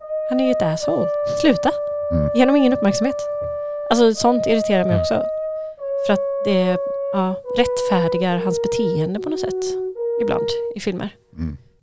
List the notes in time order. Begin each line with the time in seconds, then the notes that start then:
0.00 D#5
0.80 D5
4.14 D#5
5.78 C#5
7.44 B4
8.28 A#4
9.14 F#4
9.95 A#4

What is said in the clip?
han är ju ett asshole. Sluta. Mm. Ge honom ingen uppmärksamhet. Alltså sånt irriterar mig Mm. också. För att det ja, rättfärdigar hans beteende på något sätt. Ibland i filmer. Mm.